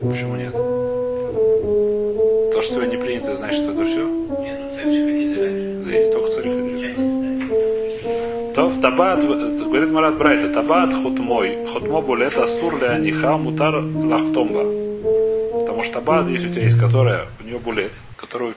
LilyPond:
\new Staff \with { instrumentName = "tuba" } { \time 4/4 \tempo 4 = 112 b,4 b4. a8 gis4 | a4 b4 cis'8 d'8 e'4 | cis'4 d'4 g4 a4 | b4 c'4 a4 ais4 |
c'4 d'4 dis'4 d'4 | c'4 ais4 gis4 ais4 | dis2 dis'4 gis4 | a4 ais4 f4 ais,4 | }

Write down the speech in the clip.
Почему нет? То, что не принято, значит, что это все? Не, ну царь же ходили раньше. Да и не только цари ходили. Ставили. То в табат, говорит Марат Брайта, табат хотмой, хотмо булет астур ля аниха мутар лахтомба. Потому что табат, если у тебя есть, которая, у нее булет, которую